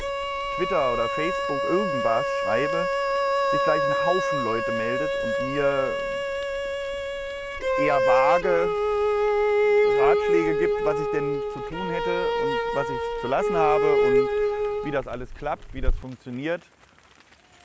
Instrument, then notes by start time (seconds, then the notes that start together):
violin
0.00 C#5
7.61 C5
8.42 G#4
11.72 A#4
13.36 G#4